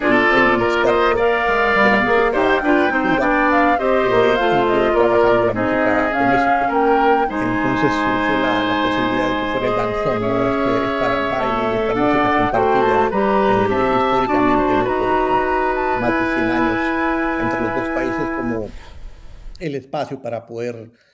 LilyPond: <<
  \new Staff \with { instrumentName = "flute" } { \time 4/4 \tempo 4 = 103 d''4. dis''8 f''2 | g''2 f''8 dis''4 f''8 | dis''8 d''4 dis''4 f''4 g''8~ | g''8 gis''2.~ gis''8~ |
gis''8 dis''4 e''2~ e''8~ | e''8 fis''4 g''8 a''8 ais''4 a''8~ | a''4. ais''4. a''8 gis''8~ | gis''1 | }
  \new Staff \with { instrumentName = "oboe" } { \time 4/4 a'4 ais'8 c''8 d''2 | c''8 b'8 c''8 d''4 c''4.~ | c''8 ais'4 gis'2 ais'8~ | ais'8 c''2.~ c''8~ |
c''4. cis''2~ cis''8~ | cis''8 d''4 c''4 b'4 e''8~ | e''8 d''8 c''8 b'2~ b'8~ | b'1 | }
  \new Staff \with { instrumentName = "clarinet" } { \time 4/4 f'2 ais'4. gis'8 | g'8 f'8 dis'8 d'4 g'4 f'8~ | f'4. dis'4 cis'4.~ | cis'8 dis'2.~ dis'8~ |
dis'8 gis'2. a'8~ | a'4. fis'4 g'4.~ | g'8 fis'2. e'8~ | e'1 | }
  \new Staff \with { instrumentName = "bassoon" } { \time 4/4 d'8 c'8 ais4. gis8 g8 ais8 | dis'8 d'8 c'8 b4 c'8 ais8 a8~ | a8 ais4 c'4 cis'4 ais8~ | ais8 gis2.~ gis8~ |
gis4. cis'2 a8~ | a8 d'4 a4 g4 c'8~ | c'8 d'4 dis'2 e'8~ | e'1 | }
>>